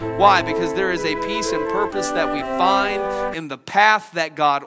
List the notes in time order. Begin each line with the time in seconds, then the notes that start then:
0.00 A2 C4 E4 A4
0.48 A3
0.92 G#3 E4 B4
1.42 A3 C5
1.65 A4
1.91 B3 D4 G4 D5
2.39 C4 E5
2.85 G3 B3 D5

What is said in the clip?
Why? Because there is a peace and purpose that we find in the path that God